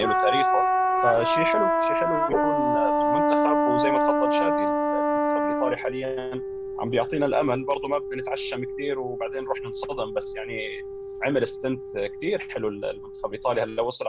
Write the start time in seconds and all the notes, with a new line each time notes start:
0.00 F#4
1.16 E4
2.33 D4
5.75 G4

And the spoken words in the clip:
له تاريخه. فشيء حلو شيء حلو يكون بالمنتخب وزي ما تفضل شادي المنتخب الإيطالي حاليا عم بيعطينا الأمل. برضه ما بدنا نتعشم كثير وبعدين نروح ننصدم بس يعني عمل ستنت كثير حلو المنتخب الإيطالي. هلا وصل